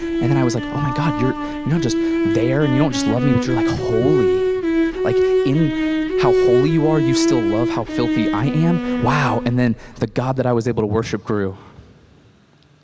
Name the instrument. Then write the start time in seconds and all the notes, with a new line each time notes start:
viola
0.00 E4
0.57 D4
1.75 E4
2.60 D4
2.91 C#4
3.17 B3
3.47 E4
3.77 F#4
4.62 E4
4.94 F#4
5.52 D#4
6.09 F#4
6.66 E4
7.88 D#4
8.43 B3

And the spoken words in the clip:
and then I was like, oh my God, you're you're not just there and you don't just love me, but you're like holy. Like in how holy you are, you still love how filthy I am. Wow. And then the God that I was able to worship grew.